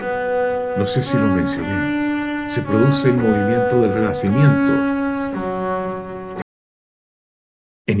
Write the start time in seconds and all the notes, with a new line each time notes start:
0.00 B3
1.04 C#4
1.60 D4
2.65 C#4
3.20 B3
4.29 C#4
5.33 F#3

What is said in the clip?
no sé si lo mencioné, se produce el movimiento del renacimiento en